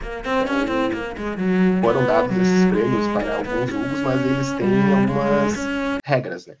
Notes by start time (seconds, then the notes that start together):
0.02 A#3
0.25 C4
0.47 C#4
0.67 C4
0.93 A#3
1.17 G#3
1.37 F#3
1.86 B3
2.29 F#3
2.74 G#3
3.21 A#3
3.45 B3
3.70 C#4
4.61 G3
5.08 G#3
5.55 C#4